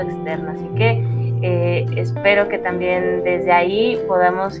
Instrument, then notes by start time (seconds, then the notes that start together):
tuba
0.00 F3
0.72 A#2
2.25 A#3
3.00 A3
3.34 G3
3.75 A3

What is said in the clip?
externo. Así que eh, espero que también desde ahí podamos